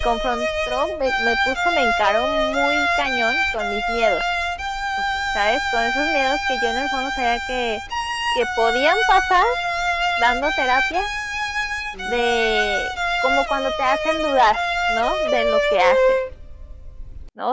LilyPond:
\new Staff \with { instrumentName = "violin" } { \time 4/4 \tempo 4 = 118 dis''2 g''4 f''4 | dis''4 f''4 g''4 f''4~ | f''4 g''2.~ | g''2.~ g''8 ais''8~ |
ais''8 fis''2 f''4.~ | f''8 g''4 gis''2 fis''8~ | fis''4. f''4 dis''4.~ | dis''8 f''4 dis''8 d''4 c''4 | }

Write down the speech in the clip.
confrontó, me, me puso, me encaró muy cañón con mis miedos. ¿Sabes? Con esos miedos que yo en el fondo sabía que, que podían pasar dando terapia, mm. de como cuando te hacen dudar, ¿no? De lo que haces. ¿No?